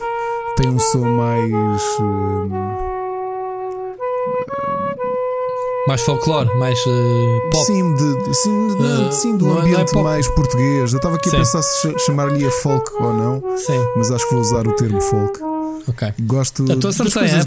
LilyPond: \new Staff \with { instrumentName = "saxophone" } { \time 4/4 \tempo 4 = 121 ais'4. a'8 ais'4 gis'4~ | gis'4 fis'2. | b'4 cis''4 b'2 | ais'4 b'2.~ |
b'2 gis'4 b'4~ | b'2 cis''2 | b'8 cis''8 b'8 a'8 gis'4 fis'8 b'8~ | b'8 ais'4 gis'8 g'4 dis'4 | }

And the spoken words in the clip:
tem um som mais. eh, Mais folclore, mais eh, pop. Sim, de, sim, de- Eh, sim, um não é- não é ambiente pop. mais português. Eu estava aqui Sim. a pensar se cha- chamar-lhe a folk ou não, Sim, mas acho que vou usar o termo folk. ok. Gosto Então das acertei, coisas é?